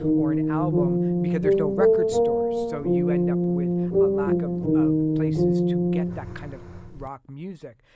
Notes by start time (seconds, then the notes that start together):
0.00 D#3
0.71 F3
1.43 G3
1.77 A3
2.12 A#3
2.84 F3
3.93 G3
4.26 F3
4.63 D#3
5.36 F3